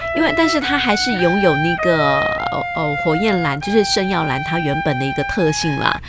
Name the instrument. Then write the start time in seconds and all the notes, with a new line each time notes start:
trumpet
0.00 E5
0.60 F#5
1.18 G5
1.78 D#5
2.38 F5
3.60 G5
5.38 G#5